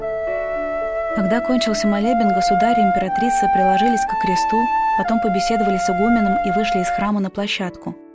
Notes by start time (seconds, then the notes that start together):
0.00 E5
2.02 F5
3.06 G5
4.06 A5
5.03 F5